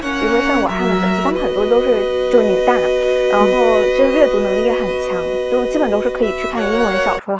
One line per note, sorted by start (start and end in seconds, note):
0.00 0.65 A#3
0.00 0.67 C#4
0.00 0.66 C#5
0.00 0.67 F#5
0.68 1.32 F#3
0.68 7.20 F#4
0.68 1.32 A#4
0.68 1.34 E5
1.32 6.53 B3
1.32 6.54 B4
1.32 6.22 D#5
6.22 6.54 E5
6.53 7.18 A#3
6.53 7.20 C#5
6.53 7.20 F#5